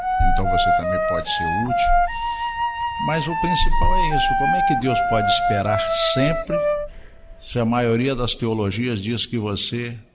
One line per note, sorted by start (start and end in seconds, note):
0.00 0.41 F#5
0.42 0.81 F5
0.81 1.22 D#5
1.25 1.66 G#5
1.67 2.06 F5
2.06 3.28 A#5
3.28 3.69 A5
3.70 4.10 A#5
4.10 4.82 G5
4.84 5.63 F5
5.63 6.45 E5
6.48 6.89 D5